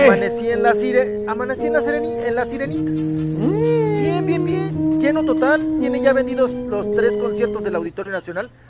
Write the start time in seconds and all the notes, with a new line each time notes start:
0.00 A#3
0.50 G#3
1.58 A#3
2.63 D#3
4.74 D#4
5.78 B3
6.80 G#3